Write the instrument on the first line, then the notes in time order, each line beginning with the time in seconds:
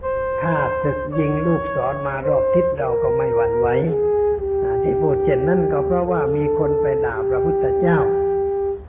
horn
0.01 C5
1.11 C#5
2.22 C5
2.78 A#4
3.86 G#4
4.38 G4
6.05 A4
7.13 G4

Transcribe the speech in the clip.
ฆ่าศึกยิงลูกศรมารอบทิศเราก็ไม่หวั่นไหวที่พูดเช่นนั้นก็เพราะว่ามีคนไปด่าพระพุทธเจ้า